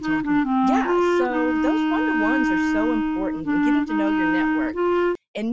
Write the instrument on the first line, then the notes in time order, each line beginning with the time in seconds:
clarinet
0.00 D#4
0.23 D4
0.44 C4
0.84 F4
1.29 D#4
3.43 D4
3.85 D#4
4.73 F4